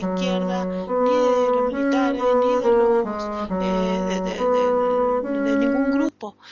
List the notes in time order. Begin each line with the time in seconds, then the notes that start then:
0.00 F#3
0.86 B3
1.70 C#4
2.18 B3
2.62 A#3
3.03 G#3
3.49 F#3
4.37 B3
5.22 C#4